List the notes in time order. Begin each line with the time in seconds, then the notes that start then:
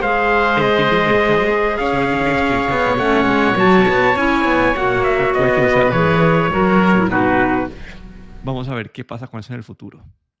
0.00 G#3 G#4 C5 F5
0.61 D#5
1.77 C#4 C#5 F5
2.69 B3
2.97 A3 C#4 F#5
3.24 G#3
3.54 F#3 F#4 A5
3.88 B3
4.15 C#4 E4 G#5
4.44 B3
4.75 A#3 F#4 F#5
5.03 E5
5.33 B3 D#5
5.62 B4
5.91 E3 G#4 C#5
6.50 F#3 F#4 A#4
6.96 E4
7.08 B2 D#4 F#4 B4